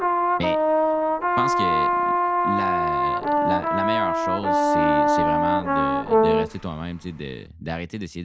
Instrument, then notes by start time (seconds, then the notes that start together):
trombone
0.00 F4
0.41 D#4
1.21 F4
3.23 D4
3.61 E4
4.43 D4
5.64 C#4
6.07 A3